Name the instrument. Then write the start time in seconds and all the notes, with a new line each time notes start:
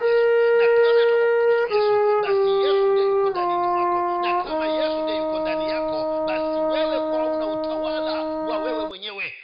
trombone
0.00 A#4
1.69 G#4
2.25 G4
3.34 F4
4.47 D#4